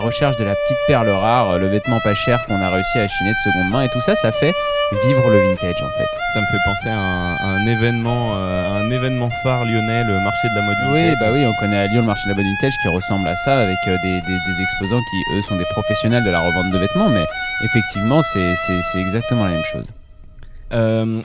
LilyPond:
\new Staff \with { instrumentName = "violin" } { \time 4/4 \tempo 4 = 97 d''2. e''4 | f''4 g''4 dis''4 d''4 | c''4 dis''4 f''4 g''4~ | g''4 dis''2 f''4~ |
f''2.~ f''8 fis''8 | gis''4 f''2 fis''4 | ais''4 dis''4 fis''4 dis''4 | fis''4 e''2 dis''4 | }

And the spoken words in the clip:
recherche de la petite perle rare, le vêtement pas cher qu'on a réussi à chiner de seconde main. Et tout ça, ça fait vivre le vintage en fait. Ça me fait penser à un, événement, euh, un événement phare lyonnais, le marché de la mode vintage. Oui, bah oui, on connaît à Lyon le marché de la mode vintage qui ressemble à ça avec euh, des, des, exposants qui eux sont des professionnels de la revente de vêtements. Mais effectivement, c'est exactement la même chose. Euh,